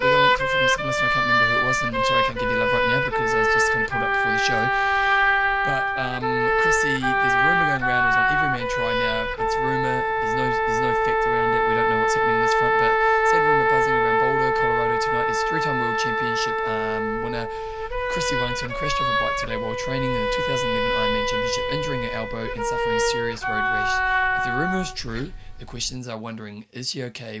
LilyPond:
\new Staff \with { instrumentName = "oboe" } { \time 4/4 \tempo 4 = 77 b'8 c''8 d''4. c''8 b'4 | a'4 g'2. | a'4 g'4 fis'4 b'4 | a'1~ |
a'1~ | a'2. b'4 | cis''4 b'2.~ | b'4 ais'4 fis'2 | }